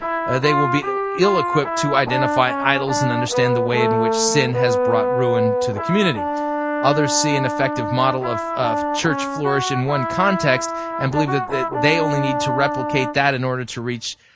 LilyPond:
\new Staff \with { instrumentName = "trombone" } { \time 4/4 \tempo 4 = 146 e'4 f'4 g'4 f'4 | e'4 d'4 cis'4 d'4 | b4 a2 b4~ | b2 e'4 d'4~ |
d'1 | e'4 d'4 cis'4 fis'4 | e'2. d'8 fis'8 | e'8 d'2.~ d'8 | }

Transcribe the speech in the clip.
uh, they will be ill equipped to identify idols and understand the way in which sin has brought ruin to the community. Others see an effective model of, of church flourish in one context and believe that they only need to replicate that in order to reach